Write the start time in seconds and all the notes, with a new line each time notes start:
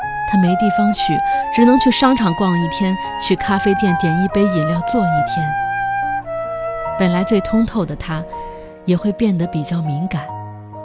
0.00 G#5
0.46 F5
0.97 G5
1.42 A5
1.89 A#5
3.36 G5
4.29 D#5
4.80 F5
5.27 G5
6.24 E5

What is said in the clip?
他没地方去，只能去商场逛一天，去咖啡店点一杯饮料坐一天。本来最通透的他，也会变得比较敏感。